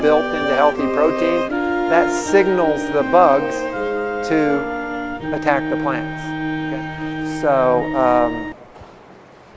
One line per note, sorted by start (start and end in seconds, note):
0.00 0.76 B3
0.00 1.49 G4
0.00 0.74 D5
0.00 0.76 G5
0.75 1.47 C4
0.75 1.49 C5
0.75 1.49 D#5
1.47 2.21 D4
1.47 2.23 F4
1.47 2.98 A#4
1.47 2.23 F5
2.23 4.46 D#4
2.23 2.61 D#4
2.23 3.72 G5
2.61 2.98 D4
2.99 3.36 C4
2.99 4.48 C5
3.36 3.73 A#3
3.72 4.44 G#3
3.72 5.20 F5
4.44 5.18 A#3
4.44 5.19 D4
4.44 8.52 A#4
5.19 7.77 D#3
5.19 8.52 D#4
5.19 7.79 G5
7.77 8.51 D#4
7.77 8.52 A#5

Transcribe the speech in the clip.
built into healthy protein that signals the bugs to attack the plants. Okay, so um,